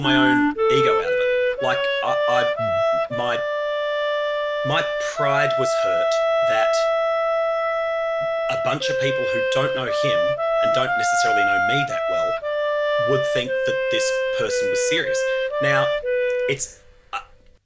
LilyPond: \new Staff \with { instrumentName = "clarinet" } { \time 4/4 \tempo 4 = 116 d'4 a'4 b'4 cis''4 | d''4 e''4 d''2~ | d''2 e''2~ | e''1~ |
e''4 c''2 d''4 | e''4 f''2 e''4 | d''2 c''2 | b'4 c''4 d''4 b'4 | }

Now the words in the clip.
my own ego out of it. Like I, I my my pride was hurt that a bunch of people who don't know him and don't necessarily know me that well would think that this person was serious. Now, it's uh,